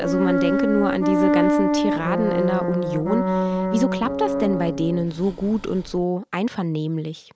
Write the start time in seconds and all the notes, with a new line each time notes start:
0.00 C#4
0.99 D4
2.03 F3
3.04 F#3
4.03 C#3